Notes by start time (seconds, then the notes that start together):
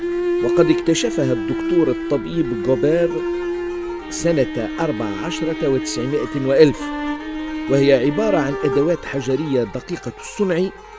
0.00 F4
0.84 E4
2.32 F4
4.01 D#4
6.78 D4
7.19 D#4
8.07 D4
8.49 G4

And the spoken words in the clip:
وقد اكتشفها الدكتور الطبيب جوبير سنة أربع عشرة وتسعمائة وألف وهي عبارة عن أدوات حجرية دقيقة الصنع